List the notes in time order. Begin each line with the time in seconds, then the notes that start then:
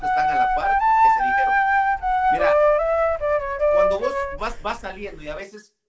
0.00 F#5
0.61 G5
0.79 A5
1.19 G5
2.00 F#5
2.38 D5
2.78 E5
3.19 D5
3.39 C#5
3.59 D5
4.00 C#5